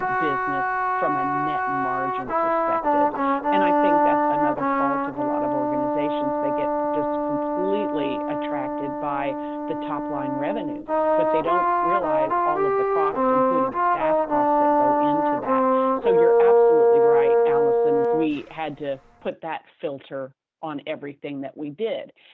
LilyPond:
\new Staff \with { instrumentName = "trombone" } { \time 4/4 \tempo 4 = 105 fis'1 | e'4 d'8 cis'8 d'2 | cis'4 d'2.~ | d'1~ |
d'2. dis'4 | f'4 dis'8 f'8 g'4 c'4 | f'8 dis'8 d'2 c'4 | ais1 | }